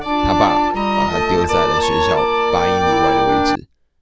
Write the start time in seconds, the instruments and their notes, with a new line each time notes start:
0.00 bassoon D4, clarinet F4, oboe D5, flute A5
0.73 bassoon G3, oboe D#5, flute A#5
1.10 bassoon A3, flute A5
1.47 bassoon A#3, oboe D5
1.81 oboe C#5
2.16 oboe D5
2.53 flute G5
2.87 clarinet E4
3.24 clarinet D4